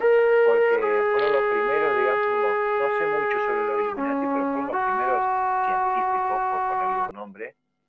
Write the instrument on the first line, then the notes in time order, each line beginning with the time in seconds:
trombone
0.00 A#4
0.81 G#4
3.96 C#4
4.72 F#4